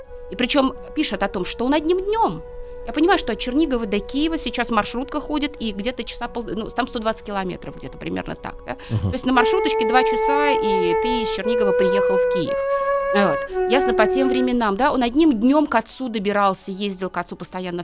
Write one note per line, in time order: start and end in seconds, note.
0.00 9.31 B4
9.34 11.41 A4
11.42 12.45 B4
12.45 13.47 C#5
13.47 14.51 F#4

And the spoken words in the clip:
И причем пишет о том, что он одним днем. Я понимаю, что от Чернигова до Киева сейчас маршрутка ходит, и где-то часа пол... ну, там 120 километров, где-то примерно так. Да? Мгм. То есть на маршруточке два часа, и ты из Чернигова приехал в Киев. Вот. Ясно, по тем временам, да, он одним днем к отцу добирался, ездил к отцу постоянно